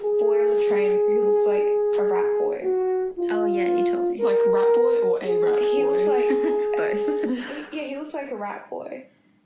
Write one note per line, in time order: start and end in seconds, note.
0.00 2.61 G#4
2.61 3.13 F#4
3.17 4.19 F4
4.19 5.23 A#4
5.23 7.34 G#4